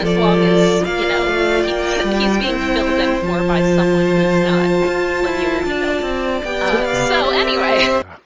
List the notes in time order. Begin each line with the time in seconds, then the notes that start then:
0.00 F3 F4 A4 D5
0.83 A#3 D5 F5
1.26 A3
1.63 A#3 G5
2.03 G3
2.42 C4 E4 C5
3.21 F3 F4 A5
4.86 F4
5.24 E4
5.65 D4 D5
6.01 C4
6.44 B3 G4 G5
6.84 F5
7.23 C4 E5
7.67 C5